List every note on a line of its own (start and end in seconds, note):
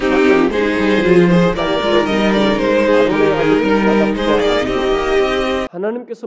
0.00 0.24 C4
0.00 0.52 C4
0.00 0.50 D#4
0.00 0.50 G4
0.25 0.50 A#3
0.50 0.76 G#3
0.50 1.04 D#4
0.50 1.29 G#4
0.50 1.53 C5
0.78 1.04 G3
1.04 1.53 F3
1.04 1.29 F4
1.29 1.56 G#4
1.29 1.55 C5
1.53 1.79 A#3
1.53 1.82 G4
1.53 2.86 A#4
1.53 2.05 D5
1.81 2.05 G#3
1.81 2.08 F4
2.05 2.55 G3
2.05 5.67 D#4
2.05 2.31 D#5
2.32 2.58 D5
2.55 3.07 G#3
2.55 3.09 C5
2.86 3.10 G#4
3.09 3.62 D#3
3.09 3.35 G4
3.09 4.13 A#4
3.36 3.62 G#4
3.62 4.13 G3
3.62 4.14 A#4
4.14 4.40 G#3
4.14 4.66 G#4
4.14 4.40 C5
4.40 4.66 A#3
4.40 4.65 D5
4.65 4.92 C4
4.65 5.67 G4
4.65 5.67 D#5
4.92 5.17 A#3
5.18 5.67 C4